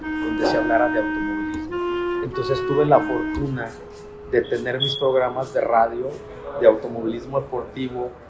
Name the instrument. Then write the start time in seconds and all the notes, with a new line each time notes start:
clarinet
0.00 D#4
1.68 F4
2.31 F#4
2.90 D#4
3.43 G#4